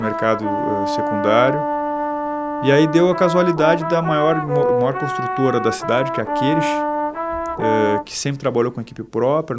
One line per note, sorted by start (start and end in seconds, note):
0.00 0.42 E4
0.42 3.10 D4
3.11 3.56 E4
3.59 3.80 D4
3.80 4.02 E4
4.04 4.47 F#4
4.47 4.91 B3
4.92 5.80 F#4
5.80 6.25 E4
6.26 7.13 D4
7.13 7.58 E4
7.60 8.05 D4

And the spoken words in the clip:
mercado uh, secundário. E aí deu a casualidade da maior, maior construtora da cidade, que é a Queires, uh, que sempre trabalhou com equipe própria,